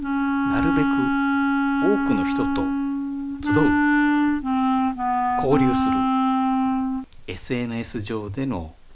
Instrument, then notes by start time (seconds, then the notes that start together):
clarinet
0.00 C#4
3.43 D4
4.42 C4
4.94 B3
5.46 C4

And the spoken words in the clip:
なるべく多くの人と集う交流する SNS 上での